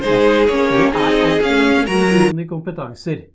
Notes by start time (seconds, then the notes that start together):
0.00 G#3 D#4 G#4 C5
0.47 A#3 C#4 C#5
0.71 G4
0.91 C4 D#4 G#4 D#5
1.40 C#4 F5
1.85 F#3 F#4 A#4 A#5
2.11 F4